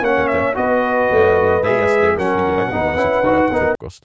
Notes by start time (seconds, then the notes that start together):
0.00 A#3 C#4 C#5 F#5
0.27 E5
0.54 B3 F#4 B4 D#5
1.10 A3
1.63 G#3 G#4 E5
2.15 F#3 C#4 A#4 F#5
2.71 B3 D#4 B4
2.96 C#4 E4
3.21 D#4 F#4
3.50 B3 D#4 A#4